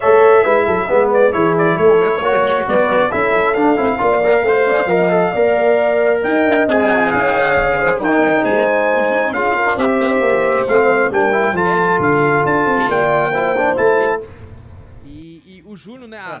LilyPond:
<<
  \new Staff \with { instrumentName = "trumpet" } { \time 4/4 \tempo 4 = 135 e''2~ e''8 d''8 cis''8 d''8 | cis''2 d''4 e''4 | f''1~ | f''2 g''4 gis''4 |
f''2 g''4 gis''4~ | gis''4 f''4 e''2 | f''4 g''4 a''4 f''4 | a''4 g''2 a''4 | }
  \new Staff \with { instrumentName = "horn" } { \time 4/4 cis''4 b'8 a'8 b'4 gis'4 | a'4 cis''4 b'4 a'4~ | a'4 d''4 c''8 d''8 dis''4 | d''2 dis''2 |
cis''4. c''8 ais'4 c''4~ | c''4 gis'8 ais'8 c''2~ | c''4 ais'4 a'2~ | a'4 d''4 c''2 | }
  \new Staff \with { instrumentName = "trombone" } { \time 4/4 a'4 e'4 b4 e'4~ | e'4 fis'2 e'4 | d'8 e'8 f'8 ais'8 c''4 ais'8 a'8 | ais'2. gis'4~ |
gis'2 dis'2~ | dis'4 f'4 g'2 | c'4 d'8 e'8 f'2~ | f'2 e'8 d'8 e'4 | }
  \new Staff \with { instrumentName = "tuba" } { \time 4/4 a4 gis8 fis8 gis4 e4 | a4 ais4 b4 cis'4 | d'8 c'8 ais4 a4 f4 | ais2 dis'8 d'8 c'4 |
cis'2 dis'4 gis4~ | gis4 cis'4 c'4 ais4 | a4 g4 f4 d4 | d'8 c'8 ais2 a4 | }
>>